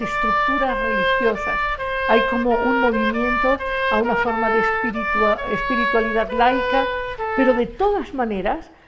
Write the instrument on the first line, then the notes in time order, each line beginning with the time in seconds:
oboe
0.00 D5
0.67 C5
1.34 D5
1.78 C5
2.49 A#4
2.92 C5
3.13 D5
3.58 C5
4.04 A#4
4.26 A4
4.93 D5
5.36 C#5
6.28 B4
7.18 A4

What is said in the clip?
estructuras religiosas. Hay como un movimiento a una forma de espiritualidad laica, pero de todas maneras